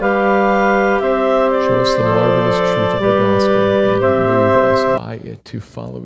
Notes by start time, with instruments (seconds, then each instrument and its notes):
0.00 bassoon G3, clarinet G4 F5, flute B4
0.99 bassoon C4, flute C5, clarinet E5
1.50 clarinet D5
1.99 bassoon F3, clarinet A4
2.98 bassoon G3, clarinet G4, flute B4
4.00 bassoon C4, flute C5, clarinet E5